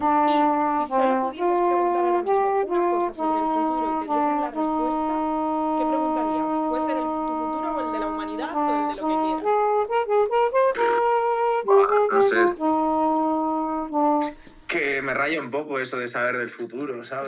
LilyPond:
\new Staff \with { instrumentName = "saxophone" } { \time 4/4 \tempo 4 = 134 d'2 c'4 f'4~ | f'4 g'4 f'4 dis'4~ | dis'4 d'4 dis'2~ | dis'1~ |
dis'2. d'4 | dis'4 gis'4 ais'8 gis'8 ais'8 c''8 | ais'2 g'8 gis'8 g'8 f'8 | dis'2. d'4 | }